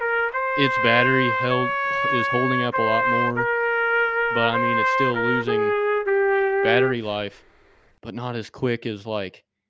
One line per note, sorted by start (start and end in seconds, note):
0.00 0.30 A#4
0.33 1.48 C5
1.48 2.69 C#5
2.72 3.33 C5
3.36 4.52 A#4
4.52 5.13 C5
5.14 5.45 A#4
5.47 6.06 G#4
6.06 6.97 G4